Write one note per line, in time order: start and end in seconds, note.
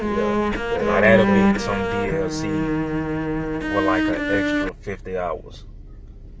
0.00 0.52 G#3
0.55 0.79 A#3
0.79 1.03 G#3
1.03 1.55 G3
1.56 2.08 A#3
2.10 3.61 D#3
3.61 4.13 D#4
4.16 4.68 D4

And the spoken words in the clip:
Yeah. that- Now that'll that- be some DLC with like an extra fifty hours.